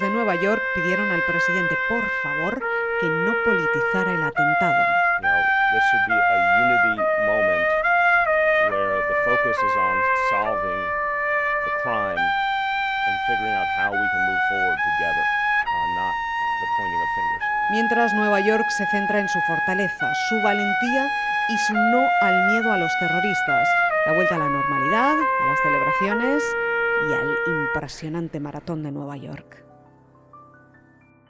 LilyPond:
\new Staff \with { instrumentName = "trumpet" } { \time 4/4 \tempo 4 = 69 c''2. ais'4~ | ais'4 f''4 g''4 f''4 | dis''4 f''8 dis''8 d''4 c''4 | d''2 g''2 |
fis''4 gis''4 ais''2 | gis''2. fis''4 | gis''4 f''4 fis''4 f''8 dis''8 | cis''4 c''4 ais'2 | }